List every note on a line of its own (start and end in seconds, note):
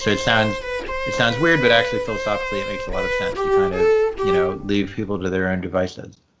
0.00 0.62 C5
0.62 0.83 B4
0.87 1.28 C5
1.28 2.07 B4
2.07 2.89 C5
2.92 3.34 B4
3.35 3.72 G4
3.72 4.14 A4
4.17 4.59 G4